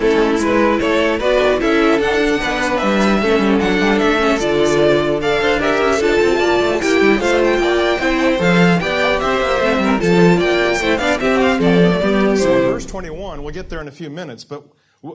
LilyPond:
<<
  \new Staff \with { instrumentName = "violin" } { \time 4/4 \tempo 4 = 150 a'4 b'4 cis''4 d''4 | e''4 fis''2 e''4~ | e''4 fis''4 e''4 d''4~ | d''4 f''4 e''4 a''4~ |
a''4 g''4 f''8 g''4.~ | g''4 f''4 g''4 e''4~ | e''4 a''4 g''4. f''8 | e''8 f''8 d''2 c''4 | }
  \new Staff \with { instrumentName = "violin" } { \time 4/4 e'2 a'4 b'4 | a'2 b'2 | a'1~ | a'4 d''8 c''8 ais'4 a'4 |
d''4 g'4 c''4 d''4 | c''2 d''4 c''4~ | c''8 ais'8 a'4 d''4 c''8 d''8 | g'4 a'4 g'2 | }
  \new Staff \with { instrumentName = "viola" } { \time 4/4 cis'4 e'2 fis'4 | e'4 d'2. | cis'4 d'4. cis'8 f'4~ | f'4 a'4 g'4 f'4~ |
f'4 e'4 f'2 | e'4 a'4 g'2 | c'4 f'2 e'8 d'8 | c'4. b16 a16 b4 e'4 | }
  \new Staff \with { instrumentName = "cello" } { \time 4/4 a4 gis4 a4 b4 | cis'4 d'4 b4 g4 | a8 g8 fis8 g8 a4 d4~ | d4. d'4 cis'8 d'8 c'8 |
ais8 a8 ais8 g8 a4 ais4 | c'4 f4 b4 c'8 ais8 | a8 g8 f4 ais4 a8 b8 | c'4 f4 g4 c4 | }
>>